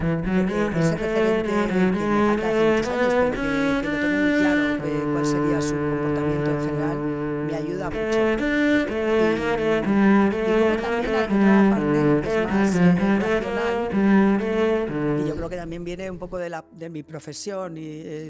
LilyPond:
\new Staff \with { instrumentName = "cello" } { \time 4/4 \tempo 4 = 125 e8 fis8 gis8 e8 a4 gis8 fis8 | gis4 a4 b4 cis'4 | d'2 d2~ | d1~ |
d8 a4 d'4 a4 ais8 | a8 g4 a4 ais8 a8 g8~ | g8 d4 a8 g8 f8 g8 a8 | ais4 g4 a4 d4 | }